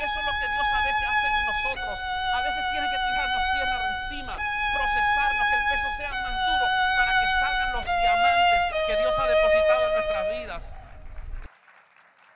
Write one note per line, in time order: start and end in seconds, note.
0.00 1.74 G#5
1.75 4.36 F#5
4.37 6.11 G#5
6.11 7.85 F#5
7.86 8.72 F5
8.72 10.45 D#5